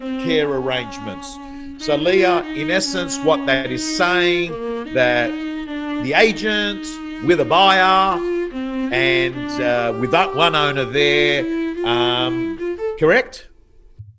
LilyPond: \new Staff \with { instrumentName = "viola" } { \time 4/4 \tempo 4 = 148 c'4 cis'2.~ | cis'8 dis'8 f'4 dis'4 cis'4~ | cis'4 dis'4 f'4 ais4 | dis'2 d'4 dis'4~ |
dis'1 | f'4 c'4 f'4 d'4 | g'2. f'4 | e'4 f'4 e'4 f'8 a'8 | }